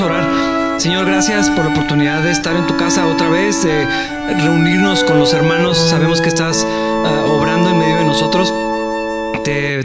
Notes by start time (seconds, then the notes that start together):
0.00 C#4 E4 A4 E5
0.82 D4 F#5
2.03 G5
2.43 C#4 E4 A5
3.67 G5
4.04 D4 F#5
4.86 B3 B4
5.28 G5
5.70 E3 E4 G#5
6.48 A3 C#5 A5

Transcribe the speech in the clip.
a orar. Señor, gracias por la oportunidad de estar en tu casa otra vez, de reunirnos con los hermanos. Sabemos que estás ah, obrando en medio de nosotros. Te,